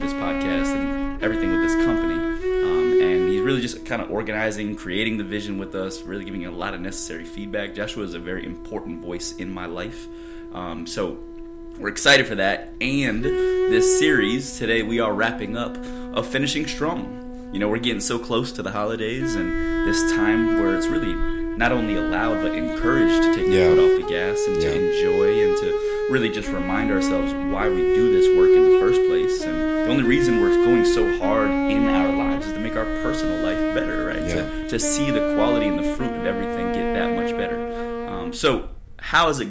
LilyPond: \new Staff \with { instrumentName = "viola" } { \time 4/4 \tempo 4 = 50 cis'4 e'4 fis'4 e'4~ | e'1~ | e'2. fis'4 | b1 |
e'2 dis'4 e'8 fis'8 | gis'2 cis'4 fis'4~ | fis'8 dis'8 f'4 cis'4 dis'4~ | dis'4 d'4 ais2 | }